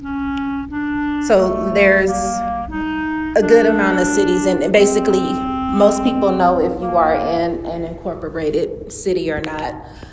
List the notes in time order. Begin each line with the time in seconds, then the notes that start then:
0.00 C#4
0.68 D4
1.36 A3
2.05 A#3
2.68 D#4
3.38 D4
4.74 C4
6.78 A#3